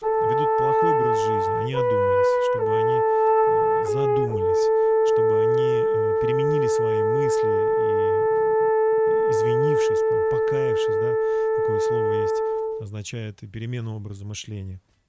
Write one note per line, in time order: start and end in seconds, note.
0.02 1.73 A4
1.73 2.58 B4
2.58 3.85 A4
3.85 4.28 G#4
4.30 12.87 A4